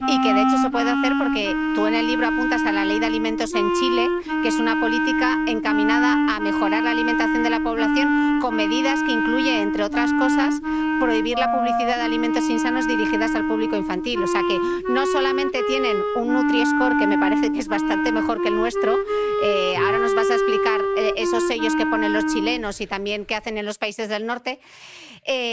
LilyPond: \new Staff \with { instrumentName = "clarinet" } { \time 4/4 \tempo 4 = 85 c'4 cis'4 dis'2~ | dis'4 f'4 dis'2 | d'4 dis'2 d'4 | dis'2 d'4 dis'4 |
ais4 dis'2. | f'4 fis'4 gis'4 d'4~ | d'4 dis'4 f'8 g'8 gis'4 | g'2 f'8 dis'4. | }